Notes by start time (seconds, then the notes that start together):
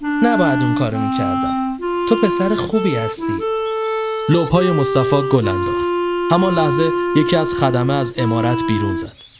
0.00 D4
0.89 C4
1.79 F4
2.70 A4
3.17 E4
3.38 A4
4.53 G4
5.40 F4
8.15 E4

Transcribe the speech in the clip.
نباید اون کارو می‌کردم. تو پسر خوبی هستی. لبهای مصطفی گل انداخت. همان لحظه یکی از خدمه از امارت بیرون زد.